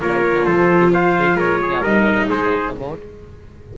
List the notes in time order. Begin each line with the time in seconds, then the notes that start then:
0.00 A#3 F4 A#4 C#5
0.45 F3 A4 C5
0.93 C5 F5
1.34 G#3 A#4 C#5
1.61 G#4
1.80 G3 D#4 A#4 D#5
2.29 G#3 G#4 C5